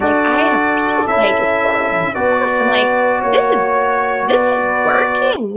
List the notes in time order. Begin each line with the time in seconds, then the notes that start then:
0.00 D4 F#4 A4 D5
1.07 C#4 E4 E5
2.14 B3 F#4 B4 D5
3.19 A#3 C#5
4.27 B3 B4 D5